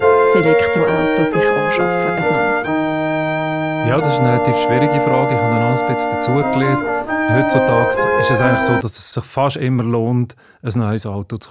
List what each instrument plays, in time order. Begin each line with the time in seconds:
0.00 tuba A3, trombone F4, horn C5, trumpet F5
0.42 tuba A#3, trombone A#4, horn C#5
0.87 tuba D#4, trumpet G5
1.31 tuba G#3, trombone G#4, horn C5, trumpet G#5
1.75 tuba F3, trumpet F5
2.19 tuba A#3, trombone D4, horn A#4
2.64 tuba D#3, trombone D#4, trumpet G5
3.96 tuba A#3, trombone D4, trumpet F5
6.40 tuba C4, trombone D#4
6.62 tuba D4, trombone F4
6.81 tuba A#3, trombone D4
7.06 trombone D#4, tuba D#4, trumpet G5
7.29 tuba D4
7.49 tuba C4, horn C5
7.72 tuba A#3
7.95 tuba G#3, trombone F4, trumpet G#5
8.15 tuba A#3
8.37 tuba C4, trombone E4, trumpet G5
8.59 horn A#4